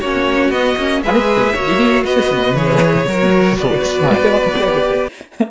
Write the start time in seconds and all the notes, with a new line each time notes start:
0.00 A#3 C#4 F#4 C#5
0.49 B3 D#5
0.77 A#3 C#4
1.02 G#3 G#4 B4 E5
1.53 A#3 F#4 C#5
2.03 B3 B4 D#5
2.54 E3 G#4 C#5
3.07 F#3 F#4 A#4
3.56 B3 B4 D5
4.57 G4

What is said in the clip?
うん。あれって、リリー・シュシュの引用だったんですね。僕そうですね全然分かってなくて。